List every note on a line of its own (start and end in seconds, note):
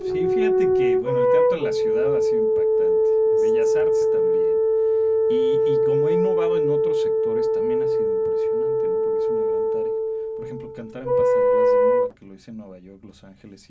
0.00 1.04 F#4
1.04 1.56 B4
1.59 11.04 A4
11.04 12.10 B4